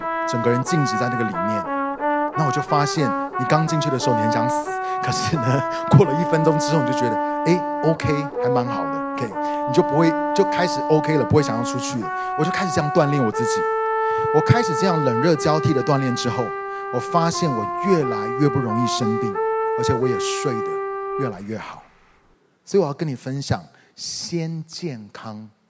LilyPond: \new Staff \with { instrumentName = "trombone" } { \time 4/4 \tempo 4 = 90 e'4 fis'4 e'8 cis'8 d'8 fis'8 | g'8 cis'8 fis'8 e'8 d'4 fis'4 | e'4 d'2. | cis'8 b8 cis'4 d'2~ |
d'4 cis'4 fis'2 | a'2. g'4~ | g'2 f'4 g'4 | f'8 g'8 a'4 g'2 | }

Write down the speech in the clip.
整个人静止在那个里面。那我就发现，你刚进去的时候你很想死，可是呢， 过了一分钟之后，你就觉得，哎，OK，还蛮好的，OK，你就不会就开始 OK 了，不会想要出去了。我就开始这样锻炼我自己。我开始这样冷热交替的锻炼之后，我发现我越来越不容易生病，而且我也睡得越来越好。所以我要跟你分享，先健康